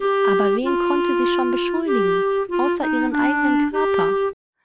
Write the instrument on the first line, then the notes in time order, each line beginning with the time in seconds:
clarinet
0.00 G4
0.62 F4
1.84 G4
2.48 F4
2.79 D#4
3.10 D4
3.71 G4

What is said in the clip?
Aber wen konnte sie schon beschuldigen, außer ihren eigenen Körper?